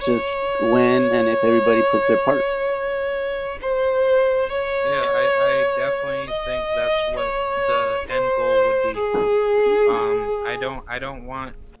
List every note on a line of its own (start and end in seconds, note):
0.00 3.58 C#5
3.61 4.49 C5
4.49 6.27 C#5
6.27 7.16 D#5
7.16 8.06 C#5
8.08 8.93 C5
8.93 10.73 G#4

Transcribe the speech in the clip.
just when and if everybody puts their part. Yeah, I, I definitely think that's what the end goal would be. Um, I don't I don't want